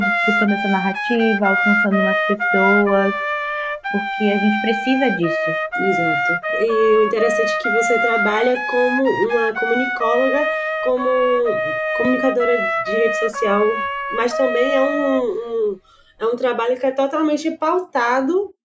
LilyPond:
\new Staff \with { instrumentName = "trumpet" } { \time 4/4 \tempo 4 = 126 f''4 g''4 gis''8 g''8 f''4 | dis''4 f''4 d''2 | g''2. dis''4 | f''4. dis''8 cis''4 dis''4 |
f''4. fis''8 gis''4 ais''8 gis''8 | fis''4 dis''2 cis''4 | dis''2 e''4 dis''4 | cis''2 dis''2 | }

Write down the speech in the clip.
Disputando essa narrativa, alcançando umas pessoas, porque a gente precisa disso. Exato. E o interessante é que você trabalha como uma comunicóloga, como comunicadora de rede social, mas também é um, um é um trabalho que é totalmente pautado